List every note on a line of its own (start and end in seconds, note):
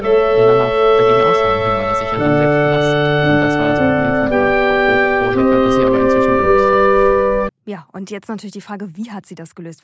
0.00 2.16 A3
0.00 4.29 A4
0.00 2.17 C#5
0.00 2.17 E5
2.17 3.22 D3
2.17 5.34 D5
2.17 4.30 F#5
3.22 3.76 D4
3.78 4.28 C4
4.28 5.34 B3
4.28 7.49 G4
4.28 5.36 G5
5.34 6.41 C4
5.34 6.42 C5
5.34 5.90 D#5
5.92 7.49 D5
6.42 7.49 G3
6.42 7.49 B4